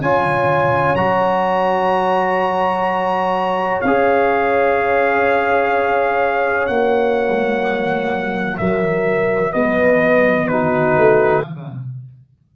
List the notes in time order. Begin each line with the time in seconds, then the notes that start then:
0.00 C#4 F4 C#5 G#5
0.94 F#3 F#4 A#5
3.81 C#4 G#4 F5
6.66 A#3 F#4 F#5
8.57 F#3 A#4 E5
9.52 B3 B4 D#5
10.47 D#4 F#4 B4
10.97 A3